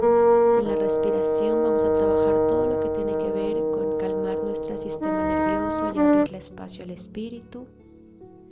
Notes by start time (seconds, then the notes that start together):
0.00 A#3
0.64 D#3
4.99 D#4
5.95 D4